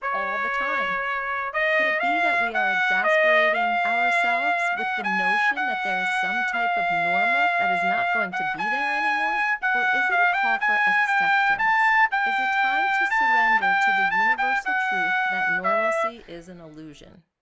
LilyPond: \new Staff \with { instrumentName = "trumpet" } { \time 4/4 \tempo 4 = 119 cis''2. dis''4 | f''4 fis''4 dis''4 f''4~ | f''4. fis''8 gis''4 fis''4~ | fis''4 f''2.~ |
f''8 fis''8 gis''2 fis''4 | f''8 g''8 gis''4 g''4 a''4 | g''2 a''4 g''4 | a''8 g''8 fis''2 e''4 | }